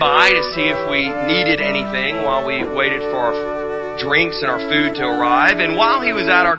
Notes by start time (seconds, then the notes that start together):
0.00 B3 F#4 B4 D5
0.51 E3 G4 C#5 E5
1.02 D3 A4 D5 F5
1.56 G3 A#4 E5
1.85 G4
2.06 A3 E4 C#5
2.33 A4
2.46 G4
2.60 D3 F#4 A4 D5
4.41 C#4 E4 E5
4.93 D4 F#5
5.48 E4 G#4 E5
5.98 C#4 A4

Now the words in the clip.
by to see if we needed anything while we waited for our drinks and our food to arrive. And while he was at our